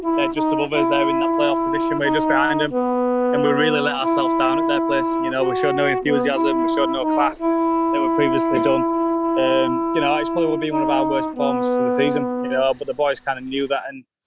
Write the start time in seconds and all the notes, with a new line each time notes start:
0.00 E4
0.33 D#4
0.69 E4
2.00 D#4
2.67 B3
3.99 E4
5.35 F#4
6.02 B3
6.32 E4
6.98 D#4
7.35 E4
10.67 D#4
11.33 B3